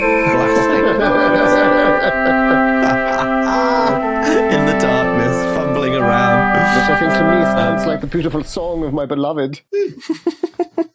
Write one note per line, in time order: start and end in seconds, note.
0.00 1.01 A3
0.00 0.98 E4
0.00 0.99 A4
0.00 1.00 C5
0.98 2.01 B3
0.98 1.98 D4
0.98 3.99 G4
0.98 2.00 D5
2.00 3.51 C4
2.00 5.98 C4
2.00 5.00 E5
3.51 4.01 B3
4.01 4.48 A3
4.01 5.99 A4
4.48 4.98 G3
5.00 5.99 F3
5.00 7.00 D5
5.98 6.99 G3
5.98 6.98 B3
5.98 7.99 G4
6.99 7.99 C3
6.99 8.00 G3
6.99 8.01 E5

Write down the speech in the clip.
blasting in the darkness, fumbling around. Which I think to me sounds like the beautiful song of my beloved.